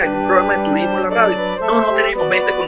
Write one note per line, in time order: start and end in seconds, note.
0.00 0.53 G2
0.00 1.59 D4
0.00 1.07 G4
0.00 0.78 B4
0.53 1.06 G3
0.78 1.05 C5
1.06 1.59 F#3
1.06 1.35 A4
1.06 1.60 D5
1.36 1.56 B4
1.56 2.11 A3
1.56 1.86 A4
1.56 2.10 C5
1.56 2.14 E5
1.88 2.14 G4
2.11 2.65 B3
2.11 2.66 F#4
2.11 2.66 B4
2.11 2.66 D5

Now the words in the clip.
algún programa de turismo en la radio? No, no tenemos, vente con